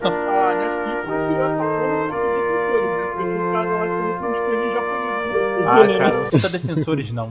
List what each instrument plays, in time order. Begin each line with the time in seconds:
0.00 tuba A#3, trombone D4, horn F4, trumpet A#4
1.03 tuba D#3, trombone D#4, horn G4
1.59 horn A4, trumpet C5
2.07 tuba A#3, trombone F4, horn A#4, trumpet D5
3.14 tuba F3, horn A4, trumpet C5
4.20 tuba A#3, horn A#4, trumpet D5
5.26 tuba G3, trombone A#3
5.78 horn A4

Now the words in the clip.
A Netflix copiou essa porra no, no Defensores, né? Porque tinha um cara lá que começou a responder em japonês os outros. O Ah, vilão. cara, não cita defensores, não.